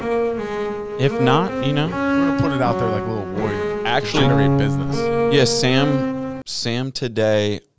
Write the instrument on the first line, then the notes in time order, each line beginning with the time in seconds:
double bass
0.00 A#3
0.38 G#3
1.10 A#3
1.46 C4
1.90 C#4
2.63 F#3
3.40 G#3
4.19 C#3
4.93 A#3
5.69 C4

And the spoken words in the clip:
if not, you know, We're gonna put it out there like a little warrior. to Actually- generate business. Yeah, Sam. Sam today.